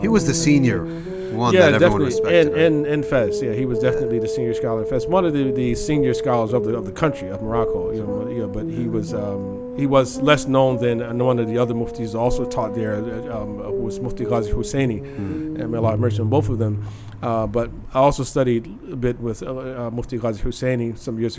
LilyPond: \new Staff \with { instrumentName = "tuba" } { \time 4/4 \tempo 4 = 114 e2 fis4 g4 | a2 gis4 a4~ | a2~ a16 gis4 a8.~ | a16 gis8 fis8 cis'4 a4 b8.~ |
b16 e4 b2 c'8.~ | c'16 cis'4 ais2 b8.~ | b2 g4 gis4 | cis4 dis4 gis,2 | }